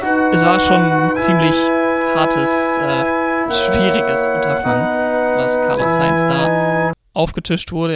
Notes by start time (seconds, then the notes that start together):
0.00 D#4 F#4 B4 F#5
1.15 E4 G#5
3.47 A#3 C#5 F#5
4.62 B3 D#4 B4
5.76 E3 E4 G#5
6.37 D#4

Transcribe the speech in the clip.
Es war schon ein ziemlich hartes, äh, schwieriges Unterfangen, was Carlos Sainz da aufgetischt wurde.